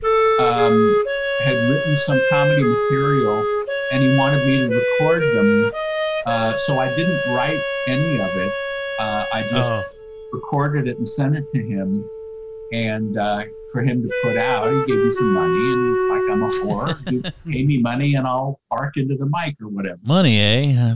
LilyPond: \new Staff \with { instrumentName = "clarinet" } { \time 4/4 \tempo 4 = 115 a'4 gis'4 cis''2 | c''4 gis'2 cis''4~ | cis''4 b'4 ais'4 dis''4 | cis''1~ |
cis''2. a'4~ | a'1~ | a'2. b'4 | a'8 g'8 fis'2. | }